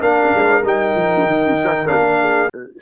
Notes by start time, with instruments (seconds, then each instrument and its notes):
0.00 tuba A#3, trombone D4, horn A#4, trumpet F5
0.34 tuba G#3
0.62 tuba G3, trombone D#4, trumpet G5
0.95 tuba F3
1.25 tuba D#3
1.86 tuba A#3, trombone D4, trumpet F5
2.20 horn G#4